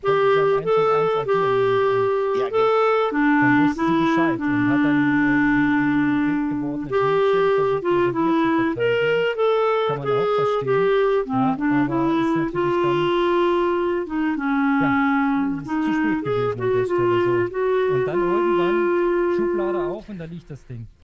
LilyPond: \new Staff \with { instrumentName = "clarinet" } { \time 4/4 \tempo 4 = 96 g'4 a'4 g'2 | a'4 d'4 e'4 d'4~ | d'2. g'4~ | g'8 f'8 e'4 ais'4 a'4 |
gis'4 g'4 c'8 d'8 e'4 | f'2~ f'8 dis'8 cis'4~ | cis'4 dis'4 gis'8 fis'8 f'4 | fis'4 f'2. | }